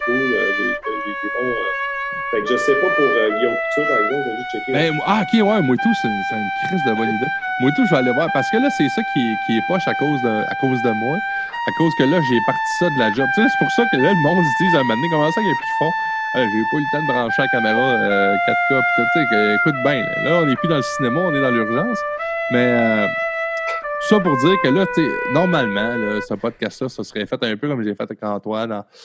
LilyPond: \new Staff \with { instrumentName = "trumpet" } { \time 4/4 \tempo 4 = 73 d''4 cis''2 d''4 | e''4 fis''2 g''4~ | g''4 fis''4 g''2~ | g''2 ais''4 a''4 |
g''4 a''4 ais''4 a''4~ | a''4 g''4 f''2 | e''4 d''2 e''4~ | e''4 d''8 c''8 b'2 | }